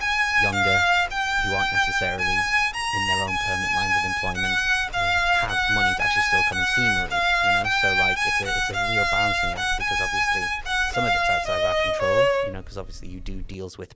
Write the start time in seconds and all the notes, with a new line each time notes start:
0.00 G#5
0.52 F5
1.10 G5
2.18 G#5
2.73 A#5
3.27 G#5
4.34 F#5
4.93 F5
5.48 F#5
5.99 G#5
6.52 F#5
7.10 F5
7.64 G5
8.16 G#5
8.45 F#5
8.73 F5
9.57 F#5
9.79 G#5
10.65 F#5
10.93 F5
11.45 D#5
11.99 C#5